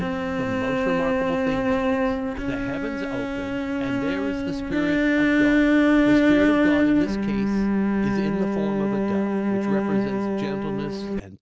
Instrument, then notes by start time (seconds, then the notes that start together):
cello
0.00 C4
2.37 C#4
4.72 D4
7.06 G3